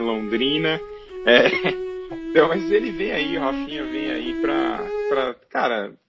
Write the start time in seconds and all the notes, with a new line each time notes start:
0.02 G#4
1.09 F#4
2.09 E4
3.15 C#4
3.70 D#4
4.23 E4
4.74 G#4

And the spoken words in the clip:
Londrina. É, então, mas ele vem aí, o Rafinha vem aí pra, pra cara,